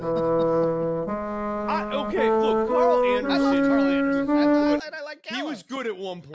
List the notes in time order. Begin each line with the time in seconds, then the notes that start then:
0.00 E3
1.06 G#3
2.14 A3
2.66 B3
3.21 C#4
4.26 D4